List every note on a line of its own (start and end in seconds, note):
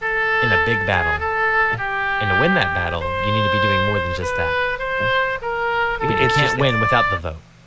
0.01 0.91 A4
0.92 1.19 G#4
1.19 1.77 A4
1.77 2.97 G4
2.99 4.19 C5
4.21 4.78 B4
4.78 5.38 C5
5.41 5.99 A#4
5.99 6.59 A4
6.59 7.19 D5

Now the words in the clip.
in a big battle. Yeah. And to win that battle, you need to be doing more than just that. But you It's can't just- win without the vote.